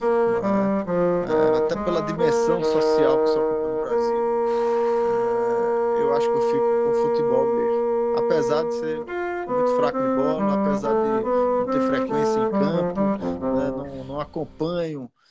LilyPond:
\new Staff \with { instrumentName = "bassoon" } { \time 4/4 \tempo 4 = 139 ais4 g4 f4 dis4 | gis4 ais4 dis2~ | dis4 ais2.~ | ais1~ |
ais1~ | ais4 f'4 b4 c'4 | g4 a4 b4 c'4 | a4 g8 f8 g8 f,8 c4 | }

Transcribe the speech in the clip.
né, é, até pela dimensão social que se ocupa no Brasil, é, eu acho que eu fico com futebol mesmo. Apesar de ser muito fraco de bola, apesar de não ter frequência em campo, né, não, não acompanho